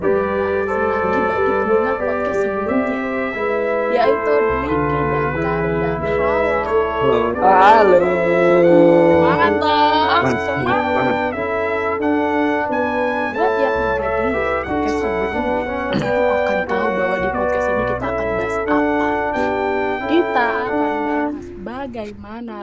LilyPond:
<<
  \new Staff \with { instrumentName = "trumpet" } { \time 4/4 \tempo 4 = 90 d''1 | e''2 c''4 b'4~ | b'4 e''4 cis''4 d''4 | e''4 fis''4. g''8 fis''4 |
g''4 e''4 fis''4 gis''4 | a''4 e''4 fis''2 | g''4 fis''4 d''4 e''4 | fis''4 g''2 fis''4 | }
  \new Staff \with { instrumentName = "horn" } { \time 4/4 b'4 c''4 b'8 c''8 d''4~ | d''8 c''8 b'4 a'2 | gis'4 b'4 a'4 gis'4 | a'1 |
b'4 a'2 b'4 | cis''4. b'8 a'4 b'8 cis''8 | d''4 cis''4 b'4 a'4~ | a'4 g'4 a'2 | }
  \new Staff \with { instrumentName = "trombone" } { \time 4/4 g'4 a'2 g'4~ | g'4 e'2 f'4 | e'2. d'4 | e'4 d'2 e'4 |
d'4 e'4 d'2 | e'4 a'8 g'8 fis'8 e'8 d'8 cis'8 | b4 fis'2 e'4 | d'2 e'4 d'4 | }
  \new Staff \with { instrumentName = "tuba" } { \time 4/4 g4. fis8 g8 a8 b8 g8 | c'4 gis4 a4 d4 | e4 gis4 a4 b4 | cis'4 d'2 cis'4 |
b4 cis'4 d'4 b4 | a2 d'8 cis'8 b4~ | b4 ais4 b4 cis'4 | d'4 b4 cis'4 d'4 | }
>>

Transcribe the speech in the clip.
udah nggak asing lagi bagi pendengar podcast sebelumnya, yaitu Dwiki dan Karian. Halo. Halo. Semangat dong, Banget, semangat. banget. Buat yang udah denger podcast sebelumnya, pasti akan tahu bahwa di podcast ini kita akan bahas apa. Kita akan bahas bagaimana